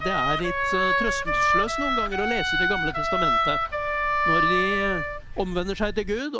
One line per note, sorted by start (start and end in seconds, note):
0.00 0.42 D#5
0.42 1.25 C#5
1.25 1.66 D5
1.66 2.08 E5
2.11 2.93 F#5
2.93 3.67 E5
3.71 5.19 D5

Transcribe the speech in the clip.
det er litt trøstensløst noen ganger å lese i Det gamle testamentet. Når de uh, omvender seg til Gud,